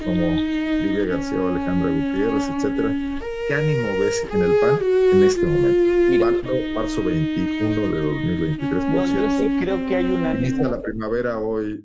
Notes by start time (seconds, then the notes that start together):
0.00 D#4
1.08 C#4
3.20 A#4
4.29 G#4
4.81 F#4
5.34 F4
6.44 D#4
8.58 C#4
9.66 C4